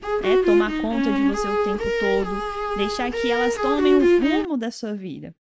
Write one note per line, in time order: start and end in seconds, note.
0.03 0.23 G#4
0.23 0.43 F#4
0.43 0.65 F4
0.66 0.88 D#4
0.91 1.33 C#4
1.33 1.77 G#4
1.79 2.23 A#4
2.23 3.12 G#4
3.12 3.56 A#4
3.56 3.78 G#4
3.78 4.00 F#4
4.00 4.21 F4
4.21 4.43 D#4